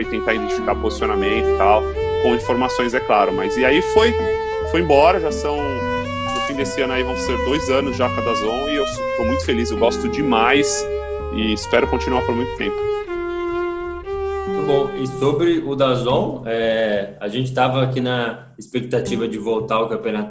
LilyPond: \new Staff \with { instrumentName = "violin" } { \time 4/4 \tempo 4 = 124 fis'2 g'2 | a'4 b'4 a'2~ | a'2.~ a'8 b'8~ | b'8 cis''4 b'2~ b'8~ |
b'8 cis''4 dis''4 c''4 gis'8~ | gis'1 | ais'2 gis'4 f'4~ | f'4 g'2. | }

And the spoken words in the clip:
e tentar identificar posicionamento e tal, com informações, é claro. Mas e aí foi, foi embora, já são. No fim desse ano aí vão ser dois anos já cada Zon e eu estou muito feliz, eu gosto demais e espero continuar por muito tempo. Muito bom. E sobre o Dazon, é, a gente estava aqui na expectativa de voltar ao campeonato